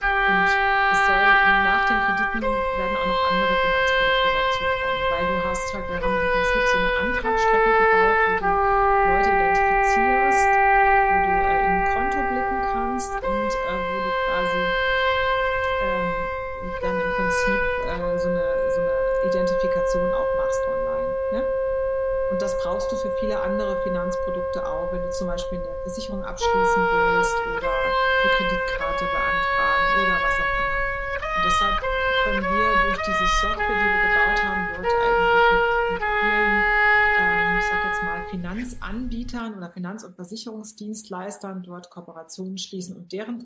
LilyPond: \new Staff \with { instrumentName = "oboe" } { \time 4/4 \tempo 4 = 50 g'2 c''2~ | c''4 b'4 a'4 g'4~ | g'2. c''4~ | c''2 b'4 c''4~ |
c''1~ | c''2 ais'4 c''4 | cis''2 dis''8 c''8 cis''8 dis''8 | gis'4 ais'4 gis'2 | }